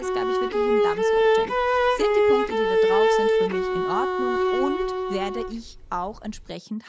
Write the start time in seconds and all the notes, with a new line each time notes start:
0.00 F#4
0.52 G#4
0.97 A4
1.48 B4
1.99 G#4
2.50 A4
3.51 F#4